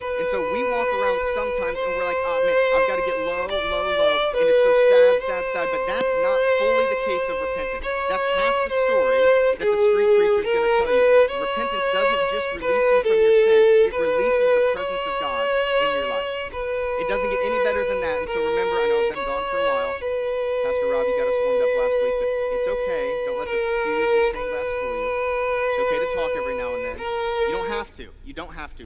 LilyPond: \new Staff \with { instrumentName = "violin" } { \time 4/4 \tempo 4 = 69 b'2 c''2 | d''4 b'4 c''2~ | c''4 cis''4 c''4 gis'4 | ais'8 b'8 cis''4. b'8 a'4 |
b'4 cis''2 b'4~ | b'4 ais'4 cis''4 b'4~ | b'2. ais'4 | b'2. ais'4 | }